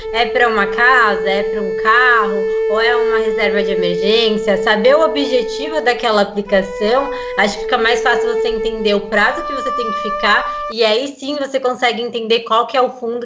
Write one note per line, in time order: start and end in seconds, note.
0.00 6.43 A4
6.45 7.52 B4
7.54 9.13 A4
9.13 10.72 D5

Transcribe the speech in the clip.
É para uma casa, é para um carro, ou é uma reserva de emergência? Saber o objetivo daquela aplicação, acho que fica mais fácil você entender o prazo que você tem que ficar, e aí sim você consegue entender qual que é o fundo